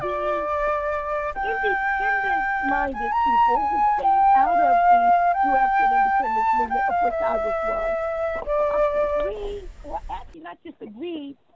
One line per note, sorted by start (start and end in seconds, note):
0.00 1.33 D5
1.34 2.89 G5
2.93 3.11 G#5
3.11 3.56 A#5
3.56 4.00 G#5
4.02 4.45 G5
4.45 5.33 F5
5.33 6.22 G5
6.22 6.66 A5
6.69 6.90 G5
6.90 7.10 F5
7.10 8.43 E5
8.45 9.34 D5